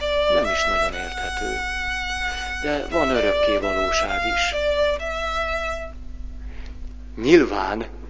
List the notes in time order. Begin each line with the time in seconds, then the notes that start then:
0.00 D5
0.44 E5
0.92 F#5
2.91 E5
3.14 D5
3.62 E5
4.07 F5
4.52 D5
4.99 E5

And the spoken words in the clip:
nem is nagyon érthető. De van örökké valóság is. Nyilván